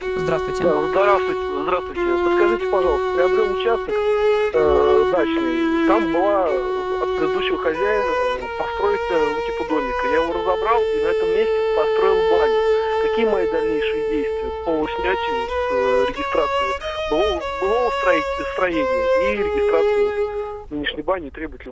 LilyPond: \new Staff \with { instrumentName = "violin" } { \time 4/4 \tempo 4 = 93 fis'2. f'4 | fis'2 gis'4 fis'4 | e'2 fis'2 | b'4 ais'2 b'4 |
a'1~ | a'2. ais'4 | b'4 cis''4 dis''4 cis''4~ | cis''4 c''4 gis'2 | }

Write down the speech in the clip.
Здравствуйте. Да, здравствуйте. Здравствуйте. Подскажите, пожалуйста, приобрел участок э, дачный, там была от предыдущего хозяина постройка ну, типа домика. Я его разобрал и на этом месте построил баню. Какие мои дальнейшие действия по снятию с э, регистрации былого, былого строения и регистрации вот нынешней бани, требует ли